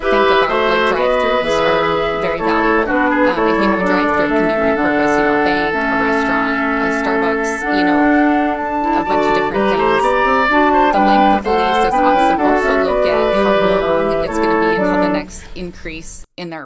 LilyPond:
<<
  \new Staff \with { instrumentName = "flute" } { \time 4/4 \tempo 4 = 126 e''2 dis''4 e''4~ | e''4 cis''4 b'4 cis''4 | d''4 e''4 fis''2 | e''1 |
fis''2 a''2 | ais''2 a''4 g''4 | fis''4 g''4 fis''8 e''8 d''4~ | d''4 e''4 cis''4 d''4 | }
  \new Staff \with { instrumentName = "oboe" } { \time 4/4 b'4 c''4 b'2~ | b'4 a'4 fis'8 gis'8 a'4~ | a'1~ | a'1~ |
a'2. d''4 | b'8 c''8 d''4. c''8 b'4 | c''4 b'4 a'4 b'4~ | b'2 a'2 | }
  \new Staff \with { instrumentName = "clarinet" } { \time 4/4 g'4 fis'2 gis'4~ | gis'4 e'4 d'4 e'4 | d'4. cis'8 d'2 | cis'1 |
d'2~ d'8 e'8 fis'4 | g'2 fis'4 d'4 | a'4 d'8 e'8 fis'2 | g'2 e'4 d'4 | }
  \new Staff \with { instrumentName = "bassoon" } { \time 4/4 e'4 a4 b4 e4~ | e4 a4 b4 a8 g8 | fis8 d8 a4 d2 | a1 |
d'2. d4 | g8 a8 b8 c'8 d'4 g4 | a4 b8 cis'8 d'8 cis'8 b8 a8 | g8 fis8 e4 a4 fis4 | }
>>